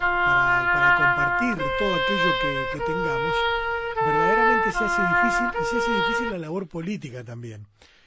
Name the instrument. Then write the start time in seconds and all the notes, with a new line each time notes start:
oboe
0.00 F4
1.58 C5
2.79 A#4
3.95 A4
4.73 F4
5.54 A#4